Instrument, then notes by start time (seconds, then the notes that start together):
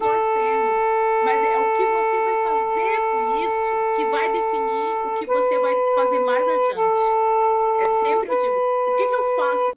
saxophone
0.00 A4
5.26 B4
6.74 A4
8.27 B4